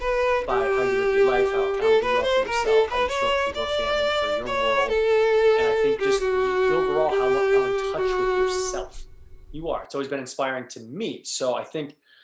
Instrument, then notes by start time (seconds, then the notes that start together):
violin
0.00 B4
0.49 G4
1.81 A4
2.02 B4
2.23 C5
2.46 A#4
2.66 A4
2.90 B4
3.08 C#5
3.54 D5
4.46 C#5
4.88 A4
5.99 G4
6.20 F#4
7.09 G4
7.96 F#4